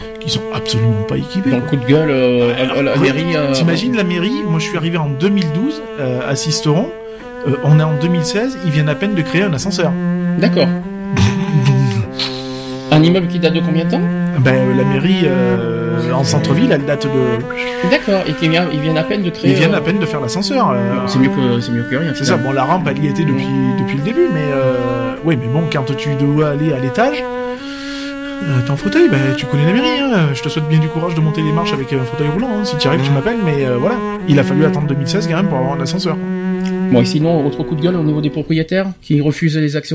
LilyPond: \new Staff \with { instrumentName = "cello" } { \time 4/4 \tempo 4 = 50 a4 b4 c'4 gis4 | a2 b4 c'4 | f4 g4 c4 f4 | g8 fis8 e4 a8 b8 c'4 |
a4 g4 d'4 g4 | c'4 a4 b4 cis'4 | d'8 b8 ais4 gis8 ais8 b8 ais8 | gis8 fis8 e4 fis4 b,4 | }